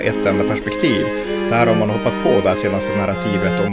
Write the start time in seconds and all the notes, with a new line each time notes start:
0.00 G#2 C4 D#4 G#4
0.61 G#3 D#4 G#4 C5
1.23 G3 F4 D5
1.55 F3
1.85 G3 D#4 A#4 D#5
2.46 G#3 G#4 C5
2.77 G3 A#4
3.08 F3 G#4 C5 F5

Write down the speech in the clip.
ett enda perspektiv, där har man hoppat på det senaste narrativet om